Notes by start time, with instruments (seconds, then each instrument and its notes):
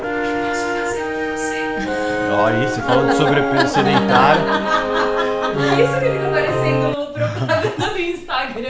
0.00 double bass D4, cello F4, horn A#4, clarinet F5
0.93 double bass D#4, cello D#4, clarinet G5
1.84 double bass G#3, horn C5, clarinet F#5
2.79 cello C#4, double bass C#4, horn G#4, clarinet F5
3.70 double bass G3, horn A#4, clarinet D#5
4.62 double bass G#3, cello C4, horn G#4
5.54 double bass C#3, cello C#4, clarinet F5
6.01 cello A#3, horn G4, clarinet D#5
6.48 double bass C3, cello C4, horn A4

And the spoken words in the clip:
Que posso fazer por você? Ó, aí, você falou de sobrepeso sedentário. Isso que fica aparecendo propaganda no Instagram.